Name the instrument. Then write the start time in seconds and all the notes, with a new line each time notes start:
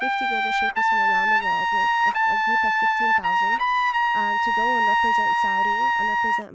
trumpet
0.00 G5
0.75 A5
1.41 A#5
2.14 A5
3.22 A#5
3.58 B5
3.93 A#5